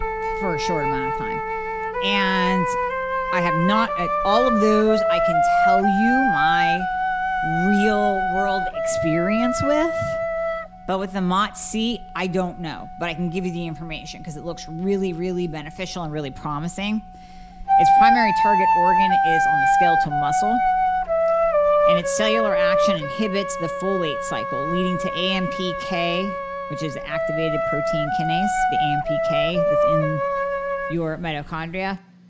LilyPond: \new Staff \with { instrumentName = "flute" } { \time 4/4 \tempo 4 = 62 a'2 b'4 c''4 | d''4 e''8 f''8 g''4 fis''4~ | fis''4 e''2 fis''4~ | fis''1~ |
fis''2~ fis''16 g''8 a''4 g''16~ | g''8. fis''4 e''8 d''8 cis''8 d''8 cis''16~ | cis''1 | e''4 fis''4 e''8 d''8 cis''4 | }